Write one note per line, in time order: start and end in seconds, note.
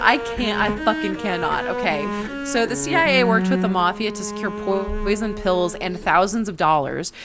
0.00 0.38 A#3
0.40 0.77 G#3
0.77 1.14 D#4
1.14 1.52 A#3
1.54 1.88 B3
1.88 2.26 G#3
2.26 2.64 C#4
2.66 3.03 C#3
3.03 3.76 F#3
3.76 6.01 G#3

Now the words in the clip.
I can't. I fucking cannot. Okay. So the CIA worked with the mafia to secure poison pills and thousands of dollars